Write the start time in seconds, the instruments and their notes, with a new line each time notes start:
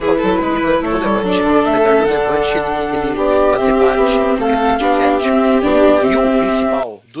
0.00 bassoon E3, viola E4, violin G#4, flute B4
0.17 bassoon F#3, violin A4
0.40 bassoon G#3, violin B4
0.61 bassoon E3
0.81 bassoon A3, violin A4, flute C#5
1.02 bassoon G3
1.22 bassoon F#3, viola D4, flute D5
1.43 bassoon D3
1.64 bassoon A3, flute E5
1.85 viola C#4
2.04 bassoon D3, viola D4, flute F#5
3.14 bassoon B3, violin G4, flute D5
3.56 viola C4, bassoon C4, flute E5
3.96 bassoon B3
4.38 bassoon A3, violin A4, flute F5
4.79 bassoon B3, viola D4, violin G4
5.19 bassoon C4, viola C4, flute E5
5.62 bassoon B3, viola D4, flute D5
5.99 viola C4, bassoon C4, flute E5